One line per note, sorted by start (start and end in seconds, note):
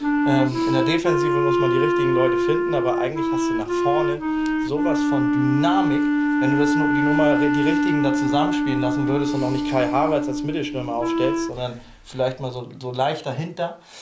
0.00 0.50 D4
0.50 1.01 E4
1.01 3.11 F4
3.11 3.64 E4
3.65 4.17 F4
4.17 4.69 D#4
4.72 10.98 D4
10.98 11.50 E4